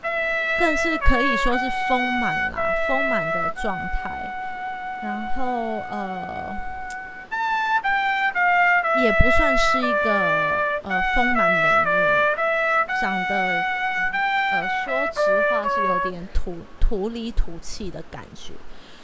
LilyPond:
\new Staff \with { instrumentName = "trumpet" } { \time 4/4 \tempo 4 = 119 e''2 cis''4 fis''4~ | fis''4 e''2 fis''4~ | fis''1~ | fis''2~ fis''8 a''4 g''8~ |
g''8 f''4 e''2 d''8~ | d''4. fis''4 e''4 d''8~ | d''8 e''4 fis''2~ fis''8 | g''4 fis''8 e''8 d''4 cis''4 | }